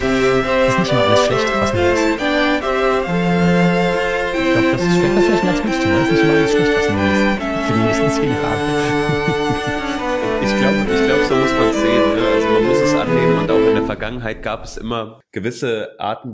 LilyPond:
<<
  \new Staff \with { instrumentName = "violin" } { \time 4/4 \tempo 4 = 138 e''2 d''4 e''4 | f''8 a''8 g''4 e''4 f''4~ | f''2 g''4 a''4~ | a''4 g''2 fis''4 |
g''4 e''2 fis''4~ | fis''1 | g''4 fis''4 e''4 d''4 | c''8 b'8 c''4 b'4 a'4 | }
  \new Staff \with { instrumentName = "violin" } { \time 4/4 g'4 c''4 d''4 c''4~ | c''4 d''4 c''2~ | c''1~ | c''4. ais'8 a'2 |
b'4 a'2.~ | a'2. b'4~ | b'4 a'4 g'8 a'8 b'4 | a'2 gis'4 e'4 | }
  \new Staff \with { instrumentName = "viola" } { \time 4/4 c'4 g'2. | f'8 e'8 d'4 g'4 a'4~ | a'2 e'4 f'4~ | f'8 d'8 e'2 d'4~ |
d'4 cis'2 d'4~ | d'1~ | d'4 c'8 d'8 e'2~ | e'4 f'8 d'8 b8 c'16 d'16 c'4 | }
  \new Staff \with { instrumentName = "cello" } { \time 4/4 c4 c'4 b4 a8 g8 | a4 b4 c'4 f4~ | f4 f'4 c'4 f8 g8 | a8 ais8 c'4 cis'4 d'4 |
g4 a2 d4~ | d2 d'8 cis'8 b8 a8 | g4 a8 b8 c'4 gis4 | a4 d4 e4 a,4 | }
>>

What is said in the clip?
Ist nicht immer alles schlecht, was neu ist. Ja. Ich glaube, das ist vielleicht, das ist vielleicht ein ganz gutes Thema. Ist nicht immer alles schlecht, was neu ist für die nächsten zehn ja. Jahre. ich glaube, ich glaube, so muss man es sehen. Ne? Also man muss es annehmen und auch in der Vergangenheit gab es immer gewisse Arten